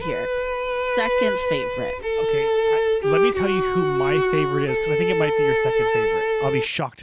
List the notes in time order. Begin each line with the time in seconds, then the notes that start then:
0.00 B4
2.02 A4
3.02 G4
3.35 F#4
4.66 A4